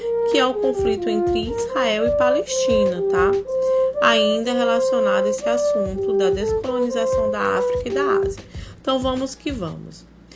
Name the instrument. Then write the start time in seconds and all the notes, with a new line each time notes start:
horn
0.00 A#4
0.51 G#4
0.73 G4
0.96 F4
1.47 A#4
1.68 C5
1.97 D5
2.47 C5
2.94 G4
3.45 C5
3.93 D5
4.44 C5
5.41 D5
5.93 G4
6.39 A4
6.65 B4
6.89 C5
7.37 B4
7.88 G4